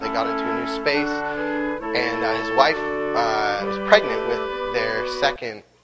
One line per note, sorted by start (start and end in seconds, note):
0.00 0.89 A3
0.00 0.88 C#4
0.00 0.91 E4
0.00 1.34 A4
0.91 1.80 D3
0.91 1.78 D4
0.91 1.35 F#4
1.35 1.80 G#4
1.35 1.80 B4
1.78 2.69 A3
1.78 2.68 E4
1.78 3.59 A4
1.78 2.68 C#5
2.68 3.57 D3
2.68 3.58 F#4
2.68 5.36 D5
3.57 4.02 G3
3.57 4.90 G4
3.57 5.36 B4
4.03 4.47 A3
4.49 5.36 B3
4.90 5.35 F#4